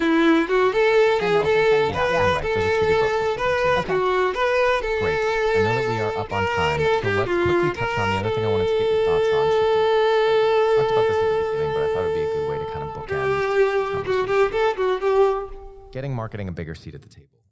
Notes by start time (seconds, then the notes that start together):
0.00 E4
0.48 F#4
0.73 A4
1.19 G#4
1.44 A4
1.93 B4
2.42 A4
3.37 B4
3.88 F#4
4.34 B4
4.81 A4
6.30 A#4
6.77 A4
7.03 G4
7.26 F4
7.75 A#4
8.23 A4
13.08 G4
14.06 F#4
14.27 G4
14.52 A4
14.76 F#4
15.00 G4